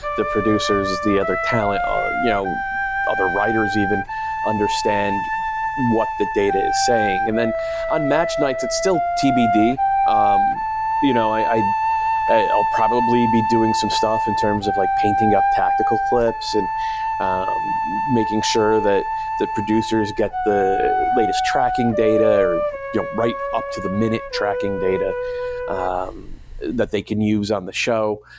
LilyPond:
\new Staff \with { instrumentName = "flute" } { \time 4/4 \tempo 4 = 74 d''4. e''8 f''4 g''4~ | g''4 a''2. | g''4 e''2 f''4 | g''4 a''2.~ |
a''2 g''2 | a''1~ | a''4 fis''2 d''4 | cis''2 b'2 | }